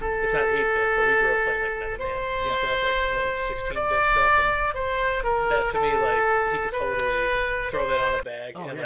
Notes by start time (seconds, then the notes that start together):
0.00 A4
1.99 C5
3.74 D5
4.74 C5
5.23 A#4
5.73 A4
6.72 B4
7.72 C5